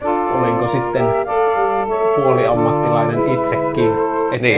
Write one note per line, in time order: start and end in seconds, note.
0.00 0.32 D4
0.00 0.95 F4
0.00 0.63 A4
0.00 0.93 D5
0.33 0.64 C4
0.63 1.27 A#3
0.63 1.25 A#4
0.93 1.25 G4
0.93 1.24 E5
1.24 1.55 A3
1.24 2.19 A4
1.24 1.87 D5
1.24 1.86 F5
1.55 1.87 G3
1.88 2.50 A3
1.88 2.50 C#5
1.88 2.49 E5
2.22 2.51 G4
2.49 3.10 D3
2.49 3.11 F4
2.49 3.12 A4
2.49 3.11 D5
3.10 3.72 G#3
3.10 4.35 E4
3.10 3.75 B4
3.10 3.74 E5
3.73 4.35 A3
3.73 4.35 A4
3.73 4.35 C5